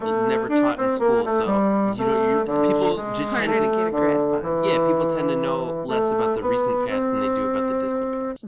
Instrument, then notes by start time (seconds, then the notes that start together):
bassoon
0.00 A3
0.49 D4
0.77 C4
0.99 A#3
1.24 A3
1.45 G3
1.98 A3
2.46 D3
2.95 G#3
3.45 A3
3.91 D3
4.42 E3
5.87 A3
6.41 B3
6.88 C4